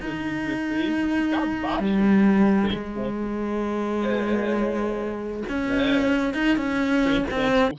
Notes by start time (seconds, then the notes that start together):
0.00 D#4
1.79 G3
2.70 G#3
5.48 C#4
6.33 D#4
6.56 C#4
7.30 C4